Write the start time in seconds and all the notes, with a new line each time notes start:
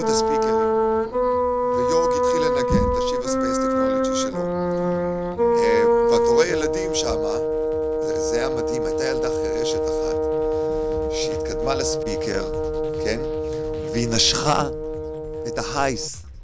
0.00 A3
1.11 B3
3.23 C4
4.31 F3
5.36 A#3
6.46 D#3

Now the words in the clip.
את הספיקרים, ויורג התחיל לנגן את ה Shiva Space Technology שלו, אה, ואתה רואה ילדים שם, זה, זה היה מדהים, הייתה ילדה חירשת אחת, שהתקדמה לספיקר, כן? והיא נשכה את ההייס.